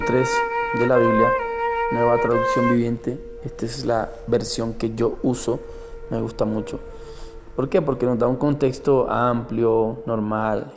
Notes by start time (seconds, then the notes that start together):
0.00 A#4
0.93 C5
1.38 A#4
2.32 C5
2.78 A#4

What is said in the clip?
3 de la Biblia, nueva traducción viviente. Esta es la versión que yo uso, me gusta mucho. ¿Por qué? Porque nos da un contexto amplio, normal,